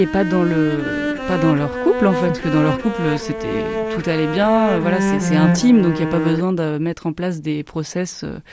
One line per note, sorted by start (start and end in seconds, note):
0.00 0.79 D#4
0.79 1.16 D4
1.16 1.56 C4
1.58 2.38 B3
2.41 2.80 C4
2.80 3.20 A#3
3.20 4.00 A3
4.00 4.40 A#3
4.42 4.81 A3
4.81 5.20 G3
5.20 5.58 F3
5.58 6.38 D#3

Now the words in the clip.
et pas dans le pas dans leur couple en fait. Que dans leur couple c'était tout allait bien, voilà c'est intime donc il n'y a pas besoin de mettre en place des process